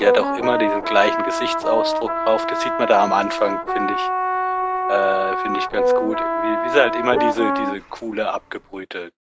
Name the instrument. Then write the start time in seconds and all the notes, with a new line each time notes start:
trombone
0.00 B3
0.19 C#4
0.41 D#4
0.83 E4
1.63 D#4
2.07 E4
3.67 F#4
5.74 B3
6.11 E4
7.15 D4
7.36 C#4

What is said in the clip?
Die hat auch immer diesen gleichen Gesichtsausdruck drauf. Das sieht man da am Anfang, finde ich, äh, finde ich ganz gut. Wie, wie sie halt immer diese, diese coole, abgebrühte,